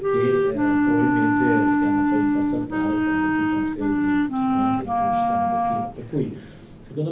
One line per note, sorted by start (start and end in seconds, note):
0.00 0.54 G4
0.54 2.67 D4
2.67 3.75 D#4
3.76 4.28 D4
4.28 4.82 C4
4.85 5.92 A#3